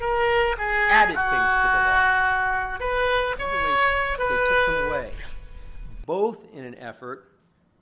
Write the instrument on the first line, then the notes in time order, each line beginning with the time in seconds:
oboe
0.00 A#4
0.58 G#4
1.14 F#4
2.80 B4
3.38 C#5
4.18 B4